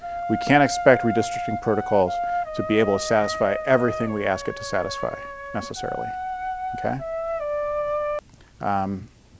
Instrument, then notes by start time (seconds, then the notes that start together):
flute
0.00 F5
1.61 F#5
2.05 F5
2.44 D#5
4.07 C#5
5.73 F#5
6.98 E5
7.39 D5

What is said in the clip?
We can't expect redistricting protocols to be able to satisfy everything we ask it to satisfy necessarily. Okay? Um,